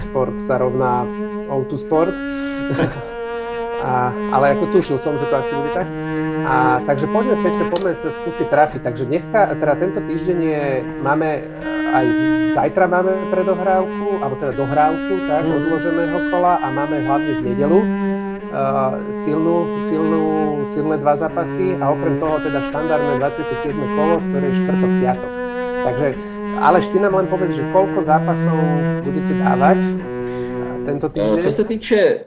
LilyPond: \new Staff \with { instrumentName = "cello" } { \time 4/4 \tempo 4 = 62 gis2 cis'4 ais4 | gis4 ais4 dis4 gis4 | ais4 dis2. | dis'4 gis2 cis'4 |
d'4 dis'4 g4 gis4~ | gis2 cis4 cis'8 b8 | ais8 gis8 fis4 b4 gis4 | dis4 e4 fis4 b,4 | }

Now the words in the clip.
Sport sa rovná O2 Sport. a, ale ako tušil som, že to asi bude tak. A takže poďme, Peťo, poďme sa skúsiť trafiť. Takže dneska, teda tento týždeň je, máme aj zajtra máme predohrávku, alebo teda dohrávku, tak, mm-hmm. odloženého kola a máme hlavne v nedelu uh, silnú, silnú, silné dva zápasy a okrem toho teda štandardné 27. kolo, ktoré je štvrtok, piatok. Takže, Aleš, ty nám len povedz, že koľko zápasov budete dávať tento týždeň? Co se týče